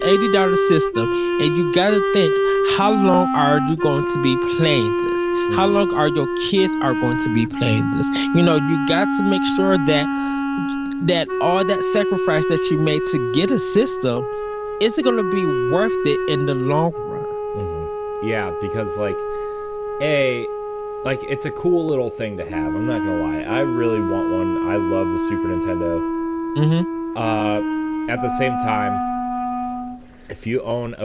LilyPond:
\new Staff \with { instrumentName = "clarinet" } { \time 4/4 \tempo 4 = 64 g'4 f'4 g'4 c'4 | f'2. dis'4 | cis'1 | fis'2. gis'4 |
fis'2 gis'2~ | gis'1 | dis'4 e'2.~ | e'4 dis'4 b2 | }